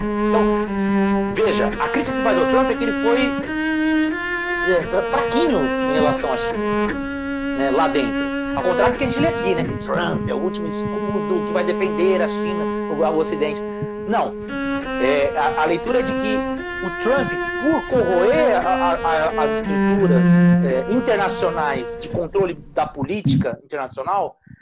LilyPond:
\new Staff \with { instrumentName = "cello" } { \time 4/4 \tempo 4 = 87 gis4 g4 gis8 ais8 c'4 | cis'4 dis'4 f'4 ais4 | c'4 ais8 gis8 cis'2~ | cis'8 b8 ais4 gis2~ |
gis1~ | gis4 cis'8 c'8 ais4 c'4 | f'2 b4 c'8 ais8 | a8 g8 f4 ais2 | }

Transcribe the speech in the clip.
Então, veja, a crítica que se faz ao Trump é que ele foi é, fraquinho em relação à China né, lá dentro. Ao contrário do que a gente lê aqui, né? Que Trump é o último escudo que vai defender a China, o, o Ocidente. Não. É, a, a, leitura é de que o Trump, por corroer a, a, as estruturas é, internacionais de controle da política internacional,